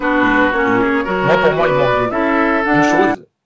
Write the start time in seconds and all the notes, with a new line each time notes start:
0.00 B3 D4 F#4 B4
0.52 A#3 C#4 C#5
0.80 G#4
1.04 F#3 F#4 A#4
1.55 B3 B4 D5
2.10 C#4 E4 A4 E5
2.64 D4 F#5
2.88 E4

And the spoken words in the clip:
et, moi, pour moi, il manque de une chose